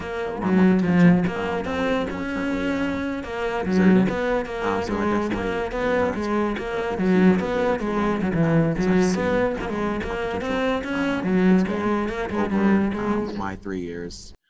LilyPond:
\new Staff \with { instrumentName = "cello" } { \time 4/4 \tempo 4 = 144 ais4 fis4 f4 ais4 | c'4 cis'2~ cis'8. ais16~ | ais8. fis4 b4 ais4 gis16~ | gis8. ais4 b4 gis4 ais16~ |
ais8. fis4 b4 gis4 fis16 | e4 fis4 b4 ais16 gis8. | ais4 c'4 cis'4 fis4 | gis4 ais8 gis8 g4 gis4 | }